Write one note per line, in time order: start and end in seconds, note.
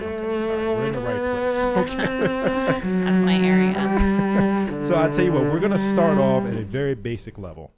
0.00 0.93 A3
0.93 1.87 B3
1.87 2.81 C4
2.83 3.73 F#3
3.73 4.67 G3
4.69 5.58 D3
5.58 6.52 G3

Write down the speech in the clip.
Okay. yes. All right. We're in the right place. Okay. That's my area. so I tell you what, we're gonna start off at a very basic level.